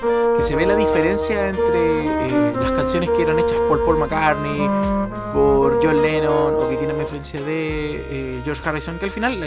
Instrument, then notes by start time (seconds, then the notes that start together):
bassoon
0.01 A#3
0.49 D#3
1.56 A#3
2.04 D#4
2.30 D4
2.53 C4
3.05 A#3
4.09 G#3
4.56 G3
5.09 G#3
5.59 A#3
6.09 D#3